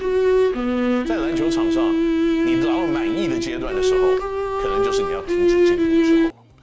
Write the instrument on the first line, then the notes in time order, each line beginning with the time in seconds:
viola
0.00 F#4
0.54 B3
1.05 E4
3.69 F#4
4.19 G4
5.28 F4
5.78 E4